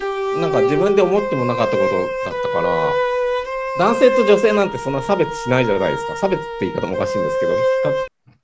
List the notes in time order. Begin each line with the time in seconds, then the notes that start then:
0.00 G4
1.16 C5
2.31 B4
3.45 C5
4.62 A#4
6.92 C5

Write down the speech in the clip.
なんか自分で思ってもなかったことだったから男性と女性なんてそんな差別しないじゃないですか差別って言い方もおかしいんですけど比較